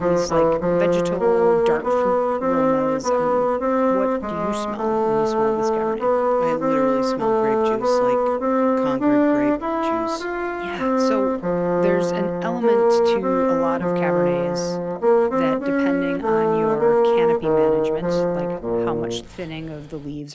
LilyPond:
\new Staff \with { instrumentName = "bassoon" } { \time 4/4 \tempo 4 = 100 f8 e8 f4 ais4 b4 | c'4 b4 c'4 gis4 | a2 b4 c'4 | a4 b4 c'4 d'4 |
e'4 f'4 c'4 f4~ | f4 ais4 c'4 f4~ | f4 ais8 c'8 cis'4 a4 | ais4 dis4 f4 ais,4 | }